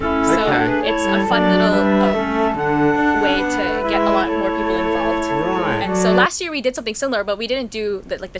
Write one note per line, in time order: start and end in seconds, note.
0.00 1.04 A3
0.00 0.41 C#4
0.00 0.43 E4
0.00 0.63 A4
0.43 0.84 D4
0.43 0.64 F#4
0.65 0.85 G#4
0.65 0.82 B4
0.82 1.26 E4
0.82 1.70 A4
0.82 1.25 C#5
1.04 1.25 G3
1.28 1.72 F#3
1.28 2.13 D4
1.28 1.70 D5
1.70 2.13 G3
1.70 2.13 B4
1.70 2.55 E5
2.13 2.54 A3
2.13 2.56 C#4
2.13 3.37 A4
2.54 2.95 D3
2.54 3.82 D4
2.54 3.82 F#5
2.95 3.17 D4
3.20 3.41 C#4
3.37 3.62 B3
3.37 4.22 B4
3.64 3.85 A3
3.82 4.25 G#3
3.82 5.83 E4
3.82 4.24 E5
4.25 5.52 A3
4.25 6.26 A4
4.25 5.85 C#5
5.54 5.83 G#3
5.83 6.25 F#3
5.83 6.26 F#4
5.83 6.26 D5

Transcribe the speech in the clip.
So Okay. it's a fun little um, way to get a lot more people involved. Right. And so last year we did something similar, but we didn't do the, like the